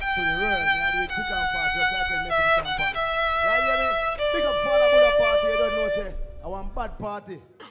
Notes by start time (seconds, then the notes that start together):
0.00 G5
1.09 F#5
2.29 E5
2.65 F#5
2.78 G5
2.94 E5
4.18 D5